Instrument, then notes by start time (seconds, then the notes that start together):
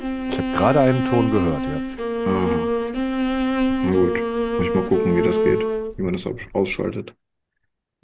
viola
0.00 C4
1.98 A#3
2.94 C4
3.93 A#3
4.92 A3